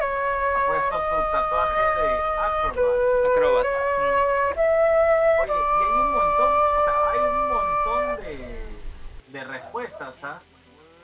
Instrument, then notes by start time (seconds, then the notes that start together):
flute
0.00 C#5
0.90 D#5
2.75 B4
3.62 C#5
4.56 E5
5.47 D5